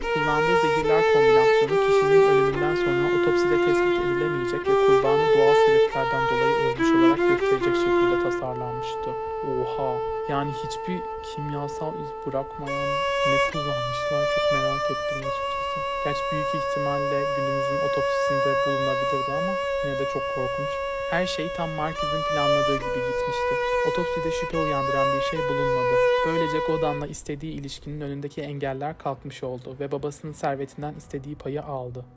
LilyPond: \new Staff \with { instrumentName = "violin" } { \time 4/4 \tempo 4 = 71 ais'4 a'4 g'4 f'4~ | f'4. g'8 a'4 ais'4 | e'8 f'16 g'16 f'4 a'2~ | a'2. cis''4 |
d''2 cis''2~ | cis''1~ | cis''2 d''4 b'4~ | b'4 cis''4 b'2 | }